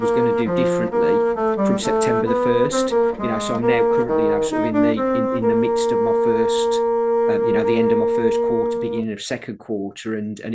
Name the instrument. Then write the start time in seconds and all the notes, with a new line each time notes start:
bassoon
0.00 A#3
0.45 F3
0.90 A#3
1.35 A3
1.56 G3
1.83 A3
2.24 B3
2.71 C4
2.90 A#3
3.18 G#3
3.61 A#3
4.06 D#3
4.50 D#4
4.72 D4
4.96 C4
5.41 A#3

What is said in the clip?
was going to do differently from September the first. You know, so I'm now currently, you know, sort of in the in, in the midst of my first, um, you know, the end of my first quarter, beginning of second quarter, and and,